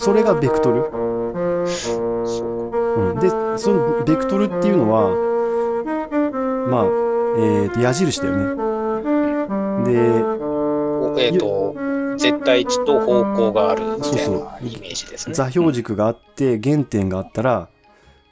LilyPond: \new Staff \with { instrumentName = "bassoon" } { \time 4/4 \tempo 4 = 133 ais4 dis4 ais,4 f4 | ais,2 ais4 a4 | ais4 c'4 f4 ais4~ | ais4 dis'8 d'8 c'4 ais4~ |
ais4 f'4 cis'4 a4 | d'4 g4 a4 d4~ | d2 cis'4 d'8 cis'8 | b8 a8 g4 a4 d4 | }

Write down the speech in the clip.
それがベクトル？そうか。うん。で、そのベクトルっていうのは、まあ、えっ、と、矢印だよね。で、おえっ、と、絶対値と方向があるみたいそうなそうイメージですね。座標軸があって、原点があったら、